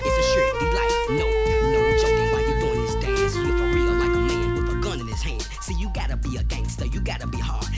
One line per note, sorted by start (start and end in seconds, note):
0.00 0.53 C5
0.53 1.07 A#4
1.07 3.04 A4
3.05 3.33 G4
3.33 5.01 F4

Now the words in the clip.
It's a sure delight. no, no joking while you're doing this dance. You're for real like a man with a gun in his hand. See, you gotta be a gangster, you gotta be hard.